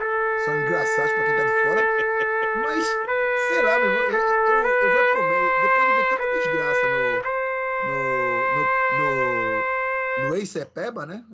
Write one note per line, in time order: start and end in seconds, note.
0.00 3.07 A4
3.07 4.11 B4
4.12 4.63 A4
4.63 5.14 B4
5.14 6.18 C5
6.18 7.22 B4
7.24 10.33 C5